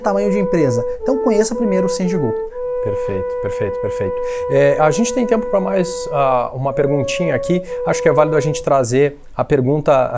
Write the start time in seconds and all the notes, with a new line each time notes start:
0.00 B4
1.00 A4
1.51 B4
2.01 A4
2.51 B4
6.64 C#5
7.66 B4